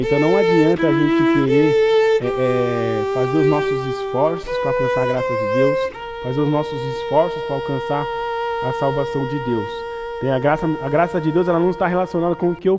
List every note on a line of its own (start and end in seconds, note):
0.02 0.76 A4
0.77 1.47 E4
1.47 2.21 A4
2.22 4.44 G4
4.46 5.16 B4
5.16 5.90 C5
5.93 12.59 A#4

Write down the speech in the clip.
Então não adianta a gente querer é, é, fazer os nossos esforços para alcançar a graça de Deus, fazer os nossos esforços para alcançar a salvação de Deus. Tem a graça, a graça de Deus ela não está relacionada com o que eu